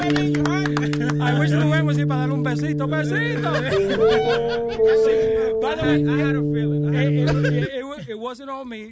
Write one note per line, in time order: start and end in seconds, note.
0.00 3.68 D3
3.69 3.95 G3
3.96 4.22 A3
4.23 4.74 A#3
4.74 5.80 A3
5.81 7.65 D3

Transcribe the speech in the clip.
I wish Rubén was here para darle un besito. ¡Besito! By the way, I had a eh, feeling. I had eh, a it, it, feeling. it, it, wa- it wasn't on me.